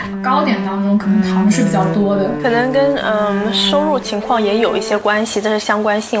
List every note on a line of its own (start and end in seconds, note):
0.01 1.01 G3
1.03 1.50 F#3
1.50 2.00 E3
2.00 2.98 D3
2.98 3.98 G3
4.03 5.01 A3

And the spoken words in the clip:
糕点当中，可能糖是比较多的。可能跟嗯收入情况也有一些关系，这是相关性。